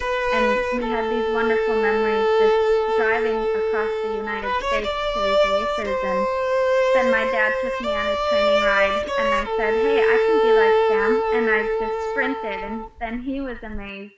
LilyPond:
\new Staff \with { instrumentName = "violin" } { \time 4/4 \tempo 4 = 149 b'2 a'2~ | a'1~ | a'2. b'8 cis''8 | d''2~ d''8 c''4.~ |
c''2.~ c''8 d''8~ | d''2~ d''8 cis''4 a'8~ | a'1~ | a'1 | }